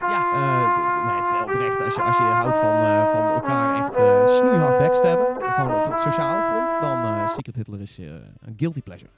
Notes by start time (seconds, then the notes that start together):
0.01 F4
1.47 G4
1.98 F4
2.45 D#4
3.43 C#4
3.92 B3
5.41 F#4
5.68 D#4
5.90 E4